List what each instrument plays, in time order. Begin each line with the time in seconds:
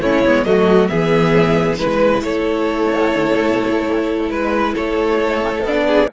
0.00 cello A3, viola C#4, violin E4 C#5
0.24 cello G#3, viola B3
0.44 cello F#3, viola A3, violin F#4 D#5
0.87 cello E3, viola B3, violin G#4 E5
1.77 cello G#3, viola E4, violin B4
2.21 cello A3, violin A4 C#5
4.30 cello G#3, violin B4
4.74 cello A3, violin A4 C#5
5.64 cello B3, viola D4, violin D5
5.86 violin G#4